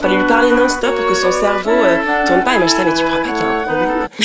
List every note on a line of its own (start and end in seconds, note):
0.00 0.40 B2
0.00 0.79 D4
0.00 0.82 F#4
0.00 0.82 B4
0.40 0.81 B3
0.80 1.20 A#3
0.80 1.62 F#4
0.80 1.21 C#5
0.80 1.43 C#5
1.20 1.61 B3
1.20 1.62 D5
1.43 1.64 B4
1.63 2.05 C#4
1.63 2.05 E4
1.63 2.45 A4
1.63 2.04 E5
2.05 2.42 D4
2.05 2.23 D4
2.05 2.44 F#5
2.23 2.43 C#4
2.42 2.83 E4
2.42 3.64 E4
2.42 2.65 G#4
2.42 3.25 G#5
2.65 2.85 A4
2.85 3.26 E3
2.85 3.26 B4
3.25 3.65 A3
3.25 3.67 C#5
3.25 4.07 F#5
3.64 4.06 B3
3.64 4.04 D#4
3.64 3.87 B4
3.87 4.07 A4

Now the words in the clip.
Fallait lui parler non-stop pour que son cerveau euh, tourne pas. Et moi, je disais, mais tu crois pas qu'il y a un problème?